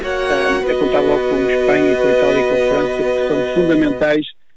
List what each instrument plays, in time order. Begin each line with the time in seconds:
0.00 cello A#3, viola F#4, violin C#5 F#5
0.61 cello B3, violin B4 D#5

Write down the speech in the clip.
uh, a contar logo com Espanha, com a Itália e com França, que são fundamentais